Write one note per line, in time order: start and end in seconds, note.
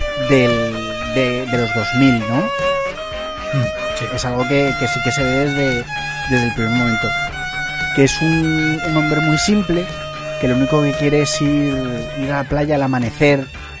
0.00 0.71 D5
0.71 1.44 D#5
1.46 2.20 F5
2.20 2.93 C#5
2.95 4.39 D#5
4.39 5.45 F5
5.45 5.82 F#5
5.87 6.57 G#5
6.57 7.30 F5
7.32 8.05 F#5
8.06 8.42 G#5
8.42 8.77 F#5
8.77 9.50 F5
9.51 12.42 D#5